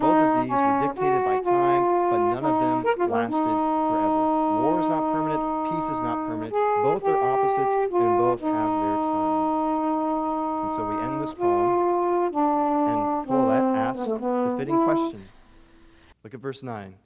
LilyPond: \new Staff \with { instrumentName = "saxophone" } { \time 4/4 \tempo 4 = 127 dis'4 cis'4 fis'4 f'4~ | f'4 dis'4 ais'16 f'16 ais8 dis'4~ | dis'1~ | dis'4.~ dis'16 gis'4 g'4~ g'16~ |
g'8. f'4 dis'2~ dis'16~ | dis'1 | f'2 d'2 | c'4. b16 a16 b4 e'4 | }